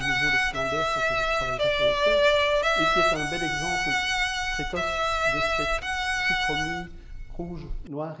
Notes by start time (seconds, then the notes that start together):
0.00 F#5
0.54 E5
1.58 D5
2.62 E5
3.15 F#5
4.76 E5
5.81 F#5